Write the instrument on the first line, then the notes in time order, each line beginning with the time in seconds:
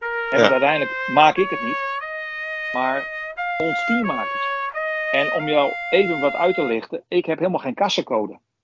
trumpet
0.01 A#4
0.66 C5
1.35 C#5
2.00 D#5
3.36 F5
4.03 C#5
4.73 D#5
5.39 F5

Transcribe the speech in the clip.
En ja. uiteindelijk maak ik het niet. Maar ons team maakt het. En om jou even wat uit te lichten, ik heb helemaal geen kassencode.